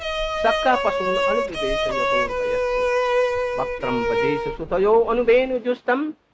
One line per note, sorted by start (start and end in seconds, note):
0.00 0.72 D#5
0.72 1.48 C#5
1.53 1.91 D#5
1.91 2.28 C#5
2.28 3.79 B4
3.80 4.56 A#4